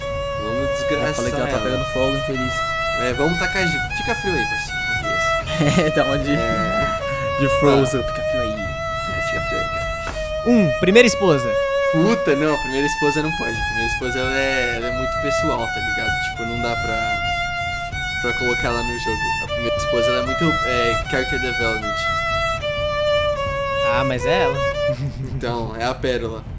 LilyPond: \new Staff \with { instrumentName = "violin" } { \time 4/4 \tempo 4 = 77 cis''2 dis''4 e''4 | fis''4 gis''4 fis''8 e''8 dis''4 | e''4 cis''4 dis''4 e''4~ | e''4 dis''4 cis''2 |
a''4 gis''4 fis''4 e''4 | fis''4 f''2 fis''4 | a''4 d''4 e''4 fis''4 | e''4 d''4 cis''4 b'8 cis''16 d''16 | }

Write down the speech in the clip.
Vamos desgraçar. Eu falei que ela tá pegando fogo, infeliz. É, vamos tacar. Fica frio aí, parceiro. Yes. É, dá uma de. É, De Frozen. Fica frio aí. é, fica frio aí, cara. Um, primeira esposa. Puta, não, a primeira esposa não pode. A primeira esposa ela é, ela é muito pessoal, tá ligado? Tipo, não dá pra, pra colocar ela no jogo. A primeira esposa ela é muito é, character development. Ah, mas é ela. Então, é a pérola.